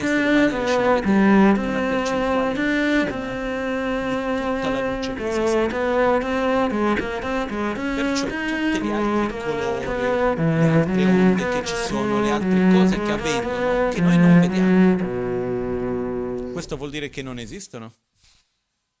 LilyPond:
\new Staff \with { instrumentName = "cello" } { \time 4/4 \tempo 4 = 116 d'4 b4 g4 c'4~ | c'4 d'4 c'2~ | c'2 a4 b4 | c'4 gis8 ais8 c'8 gis8 cis'4 |
dis'4 gis4 ais4 b4 | e4 fis4 b8 ais8 gis4 | fis4 gis8 ais8 b4 f4 | fis4 b,2. | }